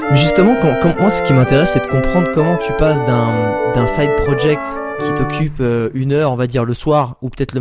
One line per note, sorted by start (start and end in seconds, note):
0.00 0.49 D4
0.00 0.24 A4
0.00 0.48 D5
0.00 0.47 F5
0.25 0.94 A#4
0.47 0.97 C4
0.47 0.95 E5
0.47 0.94 G5
0.94 1.44 F3
0.94 1.41 A4
0.94 1.43 C5
0.94 1.42 F5
1.41 1.89 B3
1.41 2.36 G4
1.41 1.90 D5
1.41 1.88 G5
1.88 2.36 C4
1.88 2.37 C5
1.88 2.35 E5
2.36 2.84 C#4
2.36 2.83 E4
2.36 3.28 A4
2.36 2.60 A5
2.60 2.84 G5
2.85 3.05 D4
2.85 4.26 D4
2.85 3.78 F#5
3.05 3.29 C#4
3.28 3.56 B3
3.28 3.99 B4
3.56 3.75 A3
3.75 3.99 G3
3.75 4.25 E5
4.00 4.95 A3
4.00 5.45 A4
4.25 4.36 C#4
4.25 4.48 D5
4.36 4.48 B3
4.48 4.97 C#4
4.48 4.71 E5
4.75 5.46 D5
4.98 5.45 D3
4.98 5.45 F#4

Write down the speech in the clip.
mais justement, quand, moi, ce qui m'intéresse, c'est de comprendre comment tu passes d'un d'un side project qui t'occupe euh, une heure, on va dire le soir ou peut-être le